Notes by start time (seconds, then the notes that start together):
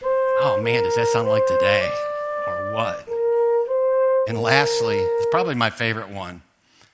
0.01 C5
0.62 A#4
1.23 C5
1.80 D5
3.07 A#4
3.67 C5
4.29 A#4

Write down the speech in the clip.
Oh man, does that sound like today? Or what? And lastly, it's probably my favorite one